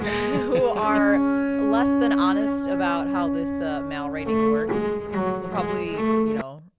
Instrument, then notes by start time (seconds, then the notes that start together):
double bass
0.00 G#3
0.83 C#4
4.26 A3
4.71 G#3
5.14 F#3
5.58 G#3
5.97 A3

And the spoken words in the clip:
who are less than honest about how this uh, mal rating works. We'll probably, you know,